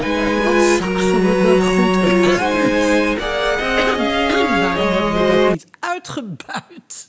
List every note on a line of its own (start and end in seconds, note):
0.00 0.80 G#3
0.00 0.39 D#4
0.00 0.80 B4
0.00 0.80 G#5
0.44 0.82 F4
0.80 2.37 F#3
0.80 2.00 F#4
0.80 1.21 A#4
0.80 2.37 A#5
1.22 1.61 B4
1.61 2.39 C#5
2.02 2.40 F4
2.37 3.16 G#3
2.37 3.19 D#4
2.37 3.18 C5
2.37 3.16 G#5
3.19 3.58 A#3
3.19 5.16 G#4
3.19 3.57 D5
3.19 3.98 F#5
3.57 3.96 C4
3.57 4.36 D#5
3.96 4.75 C#4
3.96 4.75 F5
4.36 5.14 C#5
4.75 5.55 G#3
4.75 5.54 D#5
5.14 5.55 F#4
5.14 5.53 C5